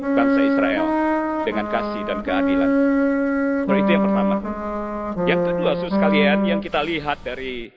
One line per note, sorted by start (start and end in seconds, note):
0.00 0.73 C#4
0.75 1.48 D#4
1.50 2.23 G#3
2.24 3.66 C#4
3.66 4.39 G3
4.43 5.15 G#3
5.15 5.88 F3
5.89 6.62 G3